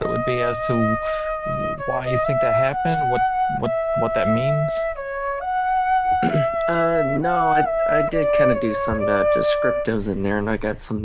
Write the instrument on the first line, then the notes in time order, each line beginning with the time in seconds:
flute
0.00 D#5
1.78 C#5
2.03 D#5
2.24 E5
2.70 F#5
3.61 E5
4.95 C#5
5.40 F#5
6.28 E5
7.21 F#5
7.65 E5
8.12 D5
8.54 C#5
8.99 D5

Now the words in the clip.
it would be as to why you think that happened, what what what that means? Uh, no, I I did kind of do some uh, descriptives in there, and I got some